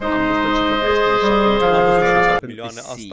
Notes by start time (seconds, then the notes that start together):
0.00 G#3 D#4 C5 D#5
0.81 G#4
1.21 G3
1.60 F3 F5
2.00 D5